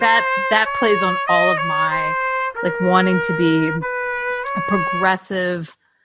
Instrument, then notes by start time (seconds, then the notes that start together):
trumpet
0.00 C5
0.64 C#5
1.26 D#5
1.57 C#5
1.90 C5
2.55 A#4
3.81 B4
4.44 C#5